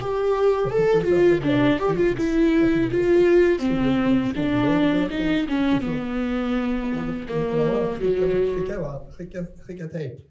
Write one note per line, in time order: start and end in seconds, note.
0.00 0.71 G4
0.71 1.03 A4
1.03 1.39 F4
1.43 1.79 D4
1.79 1.96 G4
1.96 2.14 F4
2.17 2.90 E4
2.91 3.59 F4
3.59 4.32 C4
4.35 5.09 D4
5.10 5.46 D#4
5.48 5.80 C#4
5.80 7.27 B3
7.28 8.00 A#3
8.00 8.73 F#3